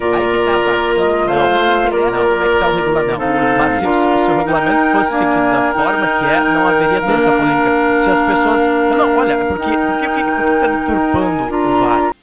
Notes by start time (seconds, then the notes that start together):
0.00 A#2 F4 A#4 D5
0.63 A#3
0.96 D#5
1.26 A3 C5 F5
1.90 A#3 A#4 D5
3.17 C4 D#4 A4 F5
3.82 D4 F4 A#4
4.43 D#4 G5
5.08 A#3 D4 G#5
5.72 D#4 G5
6.39 D#3
7.01 A#3 D4 F5
9.56 D#4 G5
10.24 D#3
10.85 D#4
11.18 G#5
11.49 D4 F4 A#5